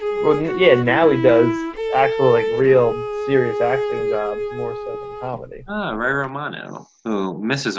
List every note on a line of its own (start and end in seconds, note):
0.00 0.44 G#4
0.47 0.85 F#4
0.85 1.74 E4
1.76 2.64 A4
2.65 5.30 G#4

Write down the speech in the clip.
Well, yeah, now he does actual like real serious acting jobs more so than comedy. Ah, Ray Romano, who Mrs.